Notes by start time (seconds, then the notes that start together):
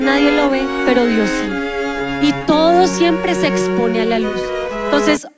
0.00 B3 D4 G#4 F5
0.50 A#3 C#4 F#4 F#5
0.97 C4 D#4 G#4
1.47 C#4 F5
1.99 C#3
2.46 F#3 A#4 C#5
2.97 F#4
4.19 B3 B4 D#5
4.45 A#3
4.69 G#3 G#4 E5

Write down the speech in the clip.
nadie lo ve, pero Dios sí. Y todo siempre se expone a la luz. Entonces,